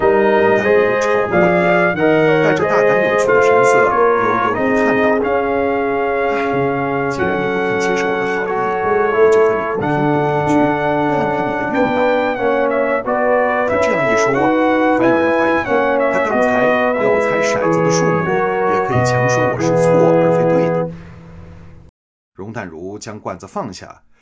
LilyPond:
<<
  \new Staff \with { instrumentName = "trumpet" } { \time 4/4 \tempo 4 = 92 dis''2 f''4 fis''4 | dis''4 f''4 cis''4 dis''4 | f''2. fis''4~ | fis''4 cis''2 fis''4~ |
fis''2 g''4 fis''8 e''8 | d''4 e''4 fis''4 gis''4 | fis''8 e''8 dis''4 e''4 cis''4~ | cis''4 dis''4 gis'2 | }
  \new Staff \with { instrumentName = "horn" } { \time 4/4 ais'4 c''4 d''4 dis''8 cis''8 | c''2 ais'4 gis'4~ | gis'2. a'4~ | a'1~ |
a'2 b'4 cis''4 | b'4. a'8 b'2 | cis''4 b'2. | ais'4 b'4 e'2 | }
  \new Staff \with { instrumentName = "trombone" } { \time 4/4 dis'4 gis'2 ais'4 | gis'4 f'2 dis'4 | cis'1~ | cis'4 fis'4 e'4 d'4~ |
d'2. cis'4 | fis'4 e'4 fis'4 e'4 | cis'4 fis'4 e'4 gis'4 | fis'2 b2 | }
  \new Staff \with { instrumentName = "tuba" } { \time 4/4 g4 gis4 f4 dis4 | gis4 a4 ais4 c'4 | cis'2 cis4 fis4~ | fis4. gis8 a4 d4 |
d'4 cis'4 b4 ais4 | b4 cis'4 dis'4 e'4 | ais4 b4 gis4 e4 | fis4 b,4 e2 | }
>>